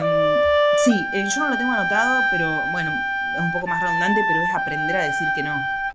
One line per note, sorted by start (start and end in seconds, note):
0.00 0.89 D5
0.89 3.62 G5
3.66 4.55 A5
4.55 5.91 G5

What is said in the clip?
Eh, sí, eh, yo no lo tengo anotado, pero bueno, es un poco más redundante, pero es aprender a decir que no.